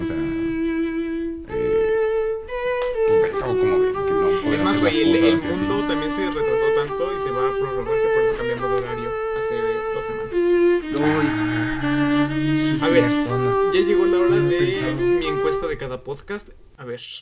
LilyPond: \new Staff \with { instrumentName = "viola" } { \time 4/4 \tempo 4 = 122 e'2. a'4~ | a'4 b'4 a'8. g'16 fis'4 | g'4 d'4 e'4 d'4~ | d'4 a'4 g'2 |
a'4 ais'8 g'8 a'2~ | a'4 f'4 dis'2 | d'4 dis'4 d'4 g'4 | f'2 dis'8 f'8 g'4 | }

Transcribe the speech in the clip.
O sea, eh, pues de eso, como de que no poder es más, hacer güey, el, las el cosas así. mundo también se retrasó tanto y se va a prorrogar que por eso cambiamos de horario hace dos semanas. Uy, Ah, sí A ver. cierto. no- Ya llegó la hora No de pensado. mi encuesta de cada podcast. A ver,